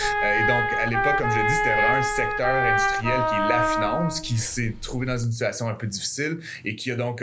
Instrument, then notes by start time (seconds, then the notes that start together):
oboe
0.00 G#4
0.92 G4
1.21 G#4
2.42 G4
3.02 D#4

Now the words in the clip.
Euh, et donc, à l'époque, comme je dit, c'était vraiment un secteur industriel qui est la finance, qui s'est trouvé dans une situation un peu difficile et qui a donc